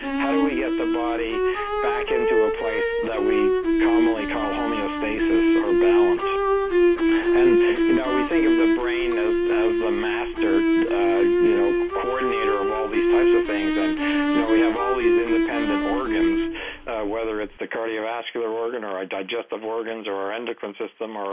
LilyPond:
\new Staff \with { instrumentName = "viola" } { \time 4/4 \tempo 4 = 116 cis'4 e'4. fis'8 gis'4 | a'4 ais'4 fis'4 e'4 | d'2 e'4 f'4 | g'4 f'8 e'8 f'4 e'8 d'8 |
e'4 f'2. | e'4 f'2 g'4~ | g'4 f'4 dis'4 d'4 | e'8 g'8 f'8 e'8 d'4 e'4 | }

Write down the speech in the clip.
how do we get the body back into a place that we commonly call homeostasis or balance? And you know, we think of the brain as as the master, uh, you know, coordinator of all these types of things. And you know, we have all these independent organs, uh, whether it's the cardiovascular organ or our digestive organs or our endocrine system or